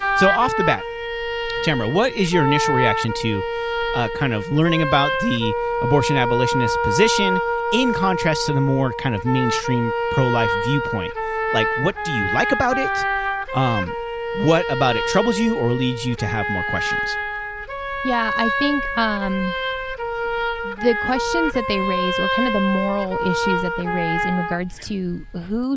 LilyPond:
\new Staff \with { instrumentName = "oboe" } { \time 4/4 \tempo 4 = 78 g'8 a'8 ais'2 a'4 | ais'2 c''4 ais'4~ | ais'1 | a'8 ais'2 a'4 gis'8~ |
gis'8 g'4 c''8 ais'2~ | ais'4 gis'2 cis''4~ | cis''4 c''4 ais'4 gis'8 ais'8 | c''2 ais'4 gis'4 | }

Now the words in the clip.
So off the bat, Tamara, what is your initial reaction to uh, kind of learning about the abortion abolitionist position in contrast to the more kind of mainstream pro life viewpoint? Like, what do you like about it? Um, what about it troubles you or leads you to have more questions? Yeah, I think um, the questions that they raise, or kind of the moral issues that they raise in regards to who